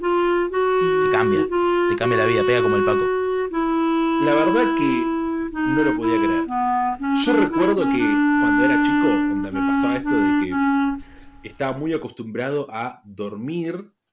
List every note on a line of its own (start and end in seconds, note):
0.00 0.50 F4
0.50 1.48 F#4
1.48 1.98 F4
1.99 3.49 F#4
3.50 5.50 E4
5.51 5.99 D#4
5.99 6.46 E4
6.46 6.96 B3
6.99 7.23 C#4
7.23 7.48 D4
7.49 7.74 E4
7.76 7.97 C#4
7.97 9.47 D4
9.50 10.00 C#4
10.01 10.47 D4
10.47 10.97 C#4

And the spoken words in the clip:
Y Te cambia. Te cambia la vida. Pega como el Paco. la verdad que no lo podía creer. Yo recuerdo que cuando era chico, onda me pasaba esto de que estaba muy acostumbrado a dormir